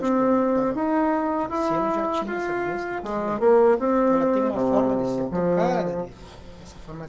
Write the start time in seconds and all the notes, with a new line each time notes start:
0.00 C4
0.74 D#4
1.49 E4
2.26 F4
3.02 G#3
3.39 A#3
3.79 C4
4.53 C3
5.31 F3